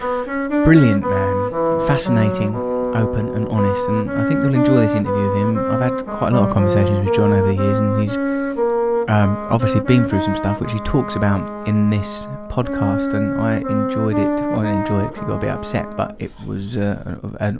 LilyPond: \new Staff \with { instrumentName = "bassoon" } { \time 4/4 \tempo 4 = 119 b8 cis'8 d'8 cis'8 b4 e4 | fis4 b,2 b4 | cis'4 d'4 b4 c'4 | gis8 g8 f4 ais4 c'4 |
cis'4 ais4 gis4 c'8 cis'8 | dis'4 gis2.~ | gis4 cis'2 c'4 | d'4 dis'4 gis2 | }